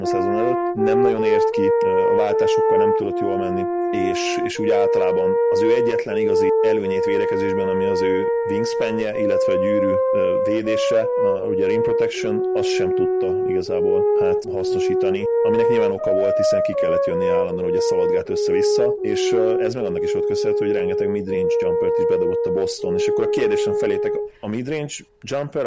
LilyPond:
\new Staff \with { instrumentName = "horn" } { \time 4/4 \tempo 4 = 79 f'4 g'8 a'8 ais'4 a'4 | f'2 ais'2 | a'4 ais'2. | c''2 cis''8 b'8 ais'4 |
fis'2 gis'4 fis'4 | ais'4 dis''4 cis''8 b'8 ais'4 | gis'4 fis'4 gis'2 | ais'2 gis'2 | }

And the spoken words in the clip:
a szezon előtt. Nem nagyon ért ki, a váltásokkal nem tudott jól menni, és, és úgy általában az ő egyetlen igazi előnyét védekezésben, ami az ő wingspanje, illetve a gyűrű védése, a, ugye a rim protection, azt sem tudta igazából hát hasznosítani, aminek nyilván oka volt, hiszen ki kellett jönni állandóan, ugye szaladgált össze-vissza, és ez meg annak is volt köszönhető, hogy rengeteg midrange jumpert is bedobott a Boston, és akkor a kérdésem felétek, a midrange jumper,